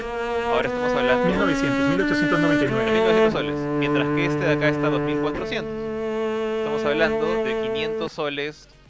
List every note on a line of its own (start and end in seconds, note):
0.00 0.63 A#3
0.63 1.31 B3
1.35 1.99 C#4
1.99 2.67 D4
2.68 3.32 A3
3.32 5.34 D3
5.37 8.07 A3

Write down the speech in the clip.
Ahora estamos hablando... 1900, 1899. A 1900 soles. Mientras que este de acá está a 2400. Estamos hablando de 500 soles